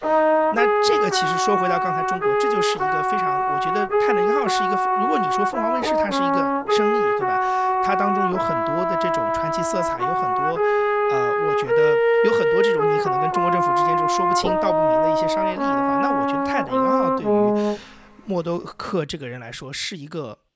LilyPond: \new Staff \with { instrumentName = "trombone" } { \time 4/4 \tempo 4 = 108 dis'4 gis'4 fis'2 | gis'4 fis'2 gis'4 | fis'2 e'8 dis'8 cis'4 | gis'4 fis'2 e'4~ |
e'2 fis'4 gis'4~ | gis'4 ais'2 gis'8 fis'8 | f'2 dis'2 | cis'2 c'4 gis4 | }